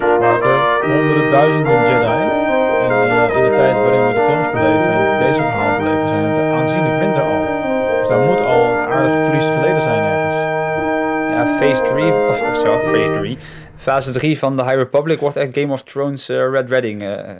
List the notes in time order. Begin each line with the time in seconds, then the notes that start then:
0.00 A#3 D4 F4 A#4
0.21 D#4 C5
0.41 F4 A#4 D5
0.80 D#3 G4 D#5
1.64 A#3 D4 F5
2.06 D#4 G5
2.28 D4
2.48 C4 C5
2.69 A#3
2.88 G#3 F5
3.09 A#3 D4 A#4
3.29 G3 D#4 D#5
3.52 F5
3.71 G#3 C5
4.13 A#3 D4 A#4
4.53 D#3 D#4 G5
4.78 F3
4.95 G3
5.19 D#3
5.38 A#3 F5
5.59 D4
5.76 D#3 D#4 G5
7.23 D#4
7.44 D4
7.62 C4 C5
7.88 A#3
8.08 G#3 F5
8.48 A#3 D4 A#4
8.89 D#3 D#4 G5
10.77 D#4
11.37 D4
11.57 C4 C5
11.79 A#3
11.99 G#3 F5
12.38 A#3 D4 A#4
12.63 D#5
12.82 D#3 G4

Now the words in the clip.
waren er honderden duizenden Jedi. En uh, in de tijd waarin we de films beleven en deze verhalen beleven, zijn het er aanzienlijk minder al. Dus daar moet al een aardig verlies geleden zijn ergens. Ja, phase 3, of zo, phase 3. Fase 3 van de High Republic wordt echt Game of Thrones uh, Red Wedding.